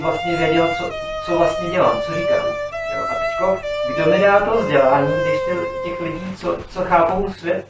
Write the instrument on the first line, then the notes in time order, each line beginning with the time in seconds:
violin
0.00 F5
0.89 D#5
1.81 D5
2.71 E5
3.62 D5
4.52 C5